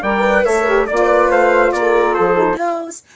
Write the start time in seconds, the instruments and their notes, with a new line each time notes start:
0.00 bassoon G3, saxophone A#4, flute D5, trumpet G5
0.44 bassoon A3, saxophone A4, flute C#5, trumpet E5
0.65 saxophone G4
0.86 bassoon A#3, saxophone F4, trumpet D5, flute D5
1.29 bassoon A3, flute C5, trumpet F5
1.72 bassoon A#3, flute A#4, trumpet D5
2.14 bassoon F3, flute A4, trumpet C5
2.34 saxophone D#4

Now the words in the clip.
voice of turtle doves